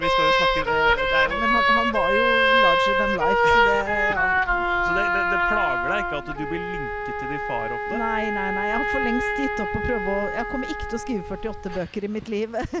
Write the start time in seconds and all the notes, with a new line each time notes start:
0.01 C5
0.65 A#4
0.97 C5
1.29 C#5
1.93 C5
3.19 A#4
3.86 G#4
4.15 F#4
4.46 F4
6.35 G#4